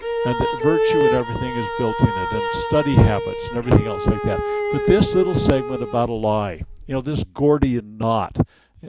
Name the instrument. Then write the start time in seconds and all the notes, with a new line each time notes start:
violin
0.00 A#4
0.60 A4
1.20 A#4
3.64 G#4